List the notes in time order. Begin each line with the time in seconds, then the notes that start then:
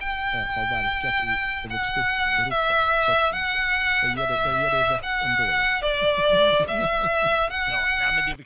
0.00 G5
1.70 F#5
2.50 E5
3.32 F#5
4.16 E5
5.03 F#5
5.82 D5
6.67 E5
7.50 F#5